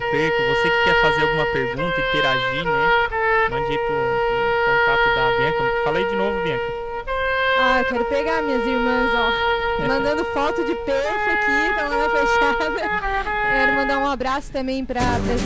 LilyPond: \new Staff \with { instrumentName = "oboe" } { \time 4/4 \tempo 4 = 136 ais'1 | c''2 ais'4 a'4 | ais'1~ | ais'1 |
c''2 ais'2~ | ais'1~ | ais'4 gis'2 ais'4~ | ais'4 gis'8 g'8 gis'2 | }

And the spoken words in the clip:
perca. Você que quer fazer alguma pergunta, interagir, né? Mande aí pro, pro contato da Bianca. Fala aí de novo, Bianca. Ah, eu quero pegar minhas irmãs, ó. Mandando foto de peixe aqui, estão lá na fechada. Quero mandar um abraço também para as